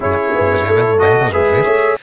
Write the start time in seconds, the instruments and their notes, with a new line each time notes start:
0.00 tuba C#4, trombone E4, horn G#4, trumpet C#5
0.34 tuba B3
0.66 tuba A3, horn A4
0.98 trombone F#4, trumpet D#5
1.31 tuba G#3, trombone G#4, horn B4, trumpet E5
1.64 tuba A3, horn C#5